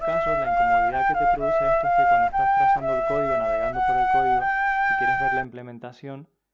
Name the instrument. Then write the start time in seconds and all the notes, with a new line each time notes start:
flute
0.00 E5
0.44 F5
0.92 G5
1.14 F5
1.39 E5
1.83 F5
2.32 G5
2.80 E5
3.72 F#5
4.40 G5